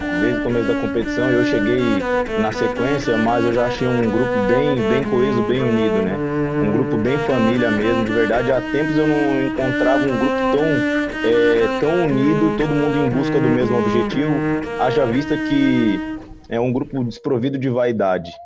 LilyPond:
\new Staff \with { instrumentName = "cello" } { \time 4/4 \tempo 4 = 119 d'4 cis'4 d'4. cis'8 | b8 a8 b8 cis'8 d'8 cis'8 b8 ais8 | b4. a8 gis4 a4 | d2 ais8 c'8 d'8 c'8 |
d'8 ais8 dis'2 d'4 | c'4 d'4 dis'8 d'8 c'8 ais8 | gis4 ais4 dis4 gis4 | dis4 ais4 dis'2 | }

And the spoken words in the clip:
desde o começo da competição. Eu cheguei na sequência, mas eu já achei um grupo bem, bem coeso, bem unido, né? Um grupo bem família mesmo. De verdade, há tempos eu não encontrava um grupo tão, é, tão unido e todo mundo em busca do mesmo objetivo. Haja vista que é um grupo desprovido de vaidade.